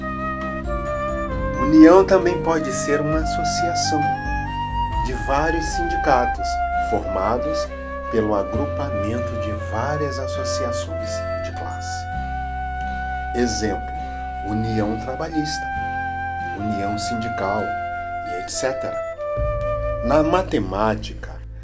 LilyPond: \new Staff \with { instrumentName = "flute" } { \time 4/4 \tempo 4 = 94 dis''4 d''4 c''4 ais'4 | dis''4 f''4 g''8 gis''8 ais''4 | gis''4 g''4 f''4 e''8 d''8 | cis''4 d''2 cis''4 |
d''4 e''4 fis''2~ | fis''1 | g''2 f''2~ | f''4 e''4 d''2 | }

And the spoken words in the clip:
União também pode ser uma associação de vários sindicatos formados pelo agrupamento de várias associações de classe. Exemplo: União Trabalhista, União Sindical e etc. Na matemática,